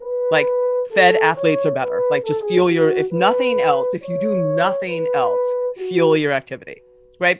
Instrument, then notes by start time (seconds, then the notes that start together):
horn
0.00 B4
0.90 A4
1.34 C#5
1.80 B4
2.23 A4
2.41 G#4
2.67 F#4
3.10 B4
4.01 C#5
4.87 B4
5.76 F#4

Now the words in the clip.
like fed athletes are better. Like just fuel your if nothing else if you do nothing else fuel your activity right?